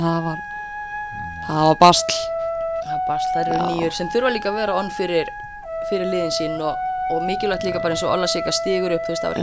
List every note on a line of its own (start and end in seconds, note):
0.00 1.87 G#5
1.91 2.81 E5
2.81 3.75 F#5
3.78 5.63 G#5
5.63 6.57 E5
6.57 7.50 F#5
7.50 9.37 E5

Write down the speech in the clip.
það var það var basl. Það basl, þær eru Já. nýjur sem þurfa líka að vera onn fyrir, fyrir liðin sín og, og mikilvægt líka bara eins og Olla Sigga stígur upp þú veist það var